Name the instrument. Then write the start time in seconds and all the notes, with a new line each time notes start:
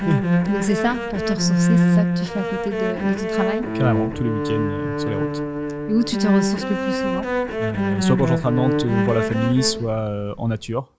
cello
0.00 G3
0.22 F3
0.45 G3
0.67 A3
0.92 A#3
1.16 A3
1.36 F3
2.26 A#3
2.71 A3
2.99 G3
3.17 A3
3.65 A2
4.11 D3
6.11 G3
6.60 C4
7.23 B3
7.51 A3
7.76 G3
7.96 F#3
8.20 E3
8.43 D3
8.87 G3
9.09 A3
9.33 C4
9.56 A3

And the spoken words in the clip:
Donc c'est ça, pour te ressourcer, c'est ça que tu fais à côté de, de ton travail? Carrément, tous les week-ends euh, sur les routes. Et où tu te ressources le plus souvent? Euh, soit quand j'entre à Nantes euh, voir la famille, soit en nature.